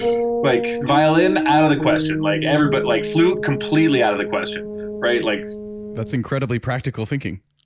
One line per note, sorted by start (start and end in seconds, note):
0.00 0.87 A#3
0.87 1.75 D#4
1.76 2.62 D#3
2.62 6.15 G#3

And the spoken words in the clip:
Like violin out of the question. Like everybody, like flute completely out of the question. Right, like that's incredibly practical thinking.